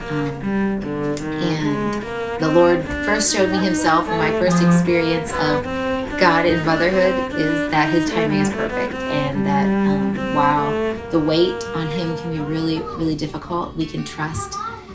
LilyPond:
\new Staff \with { instrumentName = "cello" } { \time 4/4 \tempo 4 = 148 ais4 g4 d4 dis4 | gis4 ais4 c'4 d'4 | dis'2 a4 f4 | ais4 b4 c'4 d'4 |
dis'8 d'8 c'4 d'4 dis'4 | a8 g8 a8 b8 c'4 g4~ | g4 c'4 a4 ais4~ | ais1 | }